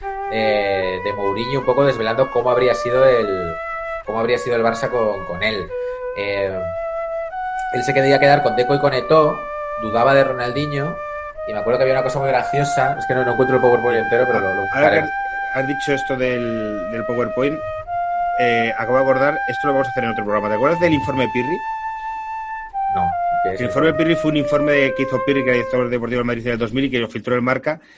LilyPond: \new Staff \with { instrumentName = "flute" } { \time 4/4 \tempo 4 = 74 g'4 b'4 cis''4 d''4 | e''4 cis''2 b'4 | e''4 fis''2 d''4~ | d''2 dis''4 f''4 |
g''1 | dis''2 f''4 g''4~ | g''4 a''2. | g''8 f''8 dis''4 d''8 c''4. | }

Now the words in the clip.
eh, de Mourinho un poco desvelando cómo habría sido el cómo habría sido el Barça con, con él. Eh, él se quería quedar con Deco y con Eto'o, dudaba de Ronaldinho y me acuerdo que había una cosa muy graciosa, es que no, no encuentro el PowerPoint entero, pero lo, lo Ahora buscaré. que has- has dicho esto del, del PowerPoint, eh, acabo de acordar, esto lo vamos a hacer en otro programa. ¿Te acuerdas del informe Pirri? No. ¿qué es El informe Pirri fue un informe que hizo Pirri, que era director deportivo del Madrid en el 2000 y que lo filtró en marca